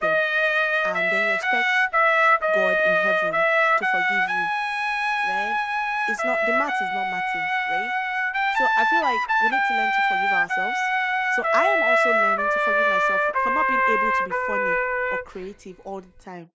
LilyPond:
\new Staff \with { instrumentName = "trumpet" } { \time 4/4 \tempo 4 = 126 dis''2 e''4 fis''4 | e''4 dis''2 e''4 | fis''4 gis''2.~ | gis''4 e''4 fis''2~ |
fis''4. g''8 a''4 b''8 a''8 | g''2 fis''2 | e''2 d''2 | c''2 b'2 | }